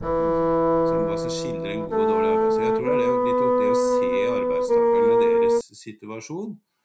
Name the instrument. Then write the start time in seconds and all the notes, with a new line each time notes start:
bassoon
0.01 E3
1.89 A3
2.81 B3
4.67 A#3